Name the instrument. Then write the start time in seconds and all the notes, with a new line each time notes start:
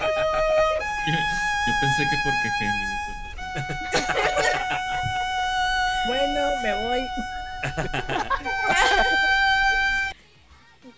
violin
0.00 D#5
0.80 G#5
3.37 F#5
8.43 G5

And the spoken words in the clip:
Yo, yo pensé que porque Géminis o así. Bueno, me voy.